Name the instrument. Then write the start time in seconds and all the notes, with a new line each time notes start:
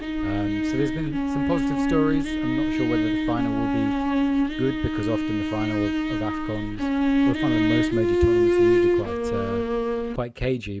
viola
0.00 D#4
1.12 C#4
2.24 D#4
3.36 C#4
4.49 D#4
6.79 C#4
7.34 D#4
7.90 F4
9.04 A#3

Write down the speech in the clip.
Um, so there's been some positive stories. I'm not sure whether the final will be good because often the final of, of Afcons or the final of most major tournaments are usually quite uh, quite cagey.